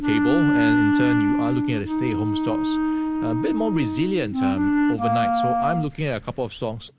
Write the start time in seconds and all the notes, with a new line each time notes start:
0.00 D4
1.82 D#4
4.31 C4
4.53 D4
4.95 A#3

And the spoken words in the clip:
table and in turn you are looking at the stay-at-home stocks a bit more resilient um, overnight so i'm looking at a couple of stocks